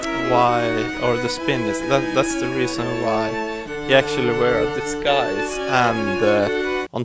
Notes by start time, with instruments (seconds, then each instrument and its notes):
0.00 cello C#4, viola E4, violin A#4 E5
0.23 violin G#4
0.46 cello D#4, viola D#4, violin F#4 F#5
0.91 cello B3, violin B4
1.37 cello E4, viola E4, violin G#5
1.85 cello D#4
2.29 cello C#4, violin C#5
2.53 cello B3
2.76 cello A3, violin A5
3.65 cello D3, viola D4, violin A4 F#5
5.03 cello D4, viola F#4, violin A5
5.48 violin D5 G#5
5.55 cello C#4
5.75 cello B3
5.94 cello C#4, viola F4, violin C#5
6.16 cello D4
6.41 viola F#4, violin A4 F#5
6.63 violin B4